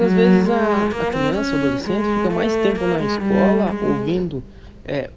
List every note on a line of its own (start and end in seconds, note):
0.00 0.45 F#3
0.45 0.91 G#3
0.91 1.12 A#3
1.12 1.34 C4
1.34 1.80 C#4
1.85 2.30 G#3
2.30 2.76 A3
2.76 2.99 A#3
2.99 3.20 G#3
3.20 3.66 G3
3.69 4.15 G#3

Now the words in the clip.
às vezes a, a criança, o adolescente, fica mais tempo na escola ouvindo é,